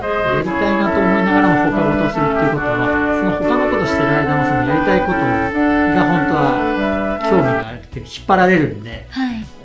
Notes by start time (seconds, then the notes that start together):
0.00 G#3 G#4 C5 D#5
0.24 F#4
0.43 C#3 E4 G#4 C#5
0.83 C#4 A4 E5
1.27 D4 F#5
1.70 G3 B4 E5
2.11 A3 C#4 A4
2.34 G4
2.53 D3 D4 F#4 D5
3.38 D4 F#4 A4
3.82 C#4 E4 E5
4.23 C4 D4 F#5
4.65 B3 B4 G5
5.06 C#4 E4 A4
5.51 D4 F#5
6.12 C#4
6.35 B3 B4
6.56 A3
6.75 G3 E5
7.17 A3 C#4 A4
7.43 G4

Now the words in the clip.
やりたいなと思いながらも他事をするっていうことはその他のことしてる間もそのやりたいことが本当は興味があるって引っ張られるんではい、